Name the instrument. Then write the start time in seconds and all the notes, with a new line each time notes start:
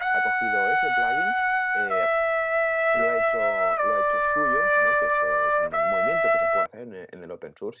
trumpet
0.00 F#5
1.90 E5
3.77 D5
5.72 E5